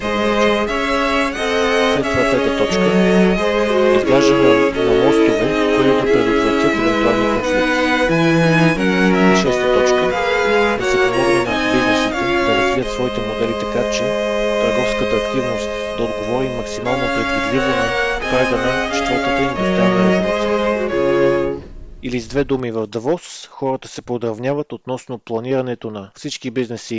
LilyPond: <<
  \new Staff \with { instrumentName = "violin" } { \time 4/4 \tempo 4 = 89 dis''4 e''4 fis''4 e''8 dis''8~ | dis''2 cis''4 dis''4~ | dis''4 e''2 fis''4 | gis''4 fis''8 e''8 dis''4 f''4 |
fis''8 ais''8 gis''4 f''4 dis''4~ | dis''1~ | dis''4 f''4 fis''4 gis''8 fis''8 | f''4 dis''2 cis''4 | }
  \new Staff \with { instrumentName = "violin" } { \time 4/4 c''4 cis''4 dis''4 cis''4~ | cis''4 c''4 gis'4 a'4 | gis'2 b'2~ | b'4 ais'4 b'2 |
cis''4 dis''4 cis''4 c''4~ | c''1~ | c''4 cis''2 dis''4~ | dis''8 cis''4. c''4 gis'4 | }
  \new Staff \with { instrumentName = "viola" } { \time 4/4 gis'2 a'4 gis'4 | a'4 gis'8 fis'8 e'4 fis'8 e'8 | dis'4 e'2 dis'4 | e'8 dis'8 cis'4 fis'4 gis'4 |
fis'8 f'8 dis'4 f'8 fis'8 gis'4~ | gis'1~ | gis'2 ais'4 gis'4~ | gis'4 ais'4 gis'8. fis'16 f'4 | }
  \new Staff \with { instrumentName = "cello" } { \time 4/4 gis4 cis'4 c'4 cis'4 | fis4 gis4 cis'2 | c'4 cis'4 gis4 b4 | e4 fis4 b4 ais8 gis8 |
ais4 c'4 cis'4 gis4~ | gis1~ | gis4 cis'4 c'8 ais8 c'4 | cis'4 fis4 gis4 cis4 | }
>>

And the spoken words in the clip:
да ги наречем. След това пета точка– изграждане на мостове, които да предотвратят евентуални конфликти. И шеста точка– да се помогне на бизнесите да развият своите модели така, че търговската активност да отговори максимално предвидливо на прага на четвъртата индустриална революция. Или с две думи в Давос, хората се подравняват относно планирането на всички бизнеси и